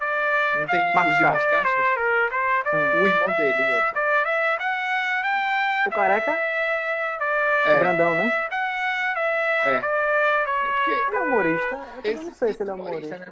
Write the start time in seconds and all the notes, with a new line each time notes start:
0.00 D5
0.67 F5
1.33 D5
1.64 C5
1.96 A#4
2.30 C5
2.65 D5
3.27 E5
3.95 D5
4.25 E5
4.59 F#5
5.23 G5
5.91 E5
7.19 D5
7.83 E5
8.50 F#5
9.15 E5
9.82 D5
10.46 C#5
11.13 B4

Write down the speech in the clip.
Não tem Marcos os irmãos Castros? hum, O irmão dele, o outro. o careca, o É, grandão, né? é. É porque. Ele é humorista? Eu não sei se ele é humorista, humorista.